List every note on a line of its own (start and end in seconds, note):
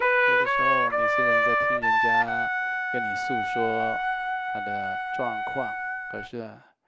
0.00 0.45 B4
0.45 0.90 C#5
0.91 1.81 D5
1.81 2.26 A5
2.26 6.32 F#5